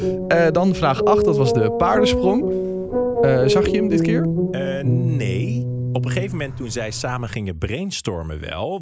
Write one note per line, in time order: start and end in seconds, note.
0.00 0.96 F#3
0.96 1.44 G#3
1.44 1.93 A#3
1.94 2.40 B3
2.40 2.89 F#3
2.92 3.15 B3
3.15 3.39 A#3
3.39 3.64 G#3
3.65 3.89 F#3
3.89 4.35 E3
4.35 4.84 F#3
4.84 6.30 B2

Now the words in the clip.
Eh, dan vraag 8, dat was de paardensprong. Eh, zag je hem dit keer? Nee. Op een gegeven moment toen zij samen gingen brainstormen wel.